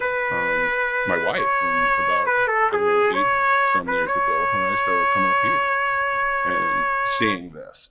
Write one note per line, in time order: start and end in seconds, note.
0.00 1.35 B4
1.36 2.26 C#5
2.26 2.47 B4
2.47 2.70 A4
2.72 3.13 G#4
3.13 3.81 C#5
3.86 4.06 B4
4.06 7.41 C#5